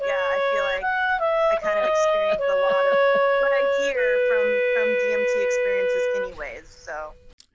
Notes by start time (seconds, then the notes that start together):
0.00 C#5
0.80 F#5
1.19 E5
1.61 D#5
2.38 C#5
3.94 B4